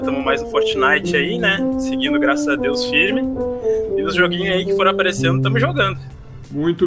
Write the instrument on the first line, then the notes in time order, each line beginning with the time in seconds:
tuba
0.00 C4
0.25 A#3
0.50 A3
0.74 G3
1.03 F3
1.57 C4
2.05 D4
2.57 B3
3.09 C4
3.35 B3
3.61 A3
3.88 G3
4.12 F3
4.64 G3
5.17 C3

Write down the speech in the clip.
estamos mais no Fortnite aí, né? Seguindo, graças a Deus, firme. E os joguinhos aí que foram aparecendo, estamos jogando. Muito